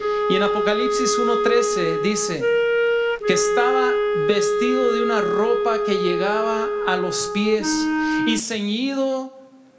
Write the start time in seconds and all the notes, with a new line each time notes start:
0.00 G#4
2.39 A#4
3.20 G#4
7.59 D#4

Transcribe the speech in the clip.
Y en Apocalipsis 1.13 dice que estaba vestido de una ropa que llegaba a los pies y ceñido